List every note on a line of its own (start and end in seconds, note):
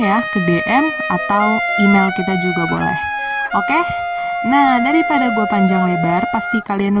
0.00 1.39 D#5
1.39 2.08 F5
2.08 2.78 F#5
2.79 3.49 G#5
3.50 6.63 F5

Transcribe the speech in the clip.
ya ke DM atau email kita juga boleh oke? Okay? Nah, daripada gue panjang lebar, pasti kalian